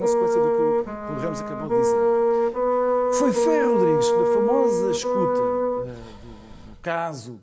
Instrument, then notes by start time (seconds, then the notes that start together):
bassoon
0.00 A#3
0.85 G#3
1.68 A#3
2.53 B3
3.33 A#3
5.01 B3